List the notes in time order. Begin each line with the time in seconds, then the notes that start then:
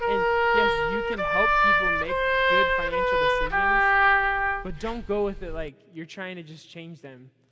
0.00 A#4
1.17 D5
2.07 C5
2.91 B4
3.50 G4